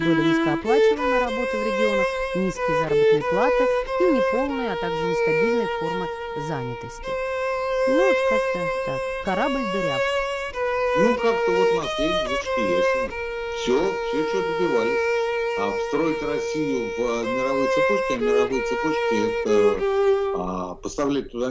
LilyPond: \new Staff \with { instrumentName = "violin" } { \time 4/4 \tempo 4 = 94 e'4 a'8 b'8 c''2 | b'8 a'8 b'4 c''4 ais'4~ | ais'2. c''4~ | c''2~ c''8 cis''4.~ |
cis''8 b'4 ais'4 dis''8. cis''16 c''8~ | c''8 ais'2.~ ais'8~ | ais'2. c''4~ | c''8 gis'8 ais'4. gis'8 g'4 | }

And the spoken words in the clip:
доля низкооплачиваемой работы в регионах, низкие заработные платы и неполные, а также нестабильные формы занятости занятости. Ну, вот как-то так. Корабль дыряв. Ну, как-то вот наследие дедушки Ясина. Все, все, что добивались. А встроить Россию в а, мировые цепочки, а мировые цепочки– это а, поставлять туда